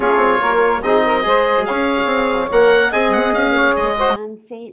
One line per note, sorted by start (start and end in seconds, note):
0.00 0.16 C#4
0.00 0.81 F4
0.00 0.40 G#4
0.00 0.82 C#5
0.16 0.37 C4
0.41 0.83 A#3
0.41 0.83 A#4
0.82 1.24 C4
0.82 1.23 D#4
0.82 1.03 G#4
0.82 1.65 D#5
1.05 1.26 A#4
1.23 1.67 G#3
1.23 2.48 G#4
1.23 1.66 C5
1.65 2.05 C#4
1.65 2.90 C#5
1.65 2.48 F5
2.05 2.47 C4
2.51 2.93 A#3
2.51 2.92 A#4
2.51 2.92 F#5
2.90 3.32 C4
2.90 3.96 G#4
2.90 3.53 D#5
2.90 3.12 G#5
3.12 3.33 F#5
3.32 3.74 C#4
3.32 3.75 F5
3.54 3.96 C#5
3.76 4.16 G#3
3.76 4.16 D#5
3.98 4.16 F#4
3.98 4.16 C5